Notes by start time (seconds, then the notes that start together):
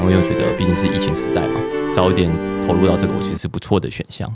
0.00 E3 E4 G4 C5
0.29 F#3 A4
0.57 G3 D4 B4
0.87 G4
1.12 C3 E4 A4
1.68 D3 D4 F#4
1.97 C4
2.25 G2 A#3 D4 G4